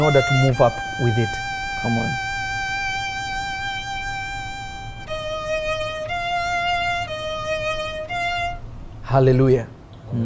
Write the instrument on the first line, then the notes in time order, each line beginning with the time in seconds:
violin
0.00 F5
0.53 G5
5.07 D#5
6.08 F5
7.07 D#5
8.08 F5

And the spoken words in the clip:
order to move up with it. Come on. Hallelujah.